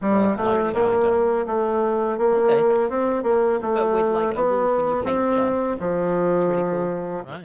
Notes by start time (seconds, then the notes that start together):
0.01 G3
0.36 A3
0.73 A#3
1.46 A3
2.18 A#3
2.89 C4
3.23 A#3
3.61 A3
4.34 B3
5.04 C4
5.79 F3